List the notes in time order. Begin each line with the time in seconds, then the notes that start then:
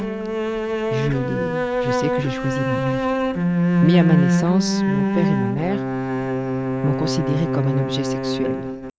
0.00 A3
1.12 B3
2.25 C4
3.34 F3
4.46 G3
5.57 C3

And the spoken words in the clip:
hein. Je l'ai, je sais que j'ai choisi ma mère. Mais à ma naissance, mon père et ma mère m'ont considéré comme un objet sexuel.